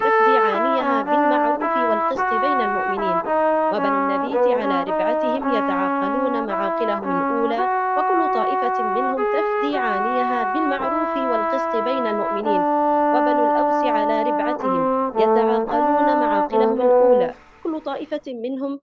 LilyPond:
\new Staff \with { instrumentName = "trombone" } { \time 4/4 \tempo 4 = 111 a'4 e'8 cis'8 d'4 e'4 | fis'4. e'8 dis'4 cis'4 | b8 cis'8 dis'4 cis'2 | e'4 cis'4 fis'2~ |
fis'4 gis'4 fis'2 | e'2. d'4~ | d'2. c'4 | a4 d'4. a8 b4 | }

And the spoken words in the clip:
تفدي عانيها بالمعروف والقسط بين المؤمنين. وبنو النبيت على ربعتهم يتعاقلون معاقلهم الأولى وكل طائفة منهم تفدي عانيها بالمعروف والقسط بين المؤمنين. وبنو الأوس على ربعتهم يتعاقلون معاقلهم الأولى كل طائفة منهم